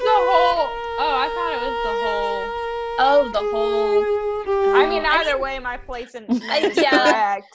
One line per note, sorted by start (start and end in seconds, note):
0.00 0.56 B4
0.56 3.34 A#4
3.37 4.45 G#4
4.45 5.01 G4